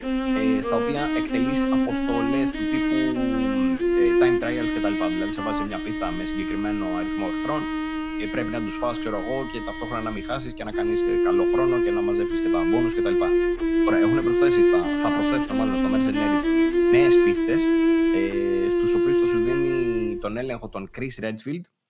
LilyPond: \new Staff \with { instrumentName = "viola" } { \time 4/4 \tempo 4 = 95 c'4 ais8 dis'8 c'4 cis'4 | dis'4 c'4 f'4 dis'4~ | dis'8 d'8 dis'2.~ | dis'1~ |
dis'4 f'2~ f'8 e'8~ | e'8 f'4 e'4 f'4 d'8~ | d'8 c'4 d'8 e'8 f'4 e'8~ | e'4 f'2. | }